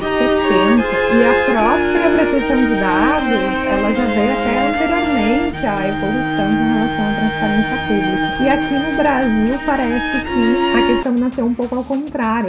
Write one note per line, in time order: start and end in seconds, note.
0.00 0.79 D#4
0.00 0.78 G4
0.00 0.40 D#5
0.00 0.76 A#5
0.42 0.77 C#5
0.76 1.56 F4
0.76 1.57 G#4
0.76 1.56 C5
0.76 2.34 G#5
1.56 2.35 D4
1.56 2.36 F4
1.56 3.15 A#4
2.37 4.73 D#4
2.37 3.15 D#4
2.37 3.94 G5
3.15 3.94 C4
3.15 4.75 C5
3.94 4.73 G#3
3.94 5.52 F5
4.73 5.52 A#3
4.73 5.52 D4
4.73 11.03 A#4
5.52 9.47 D#3
5.52 10.25 D#4
5.52 9.86 G5
9.47 10.26 D#4
9.89 10.24 G#5
10.24 11.03 C#4
10.24 11.03 F4
10.24 11.03 A#5